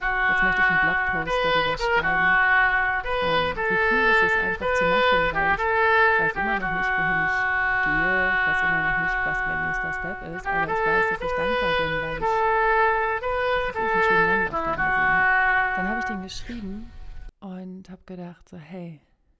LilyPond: \new Staff \with { instrumentName = "oboe" } { \time 4/4 \tempo 4 = 118 fis'2~ fis'8 b'4 ais'8 | fis'2 b'4 a'4~ | a'4 b'4. g'8 a'4~ | a'8 g'8 fis'2.~ |
fis'1~ | fis'8 g'8 a'4 b'2 | a'2 b'4 a'4~ | a'8 e'8 fis'2. | }